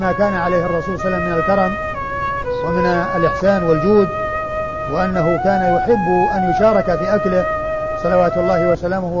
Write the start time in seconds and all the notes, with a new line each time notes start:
0.00 C#5
0.97 D#5
1.94 C#5
2.44 B4
2.92 C#5
3.43 D#5
5.13 E5
5.37 F#5
5.88 G#5
6.35 F#5
6.59 E5
6.83 D#5
8.28 E5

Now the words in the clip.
ما كان عليه الرسول صلى الله عليه وسلم من الكرم ومن الإحسان والجود وأنه كان يحب أن يشارك في أكله صلوات الله وسلامه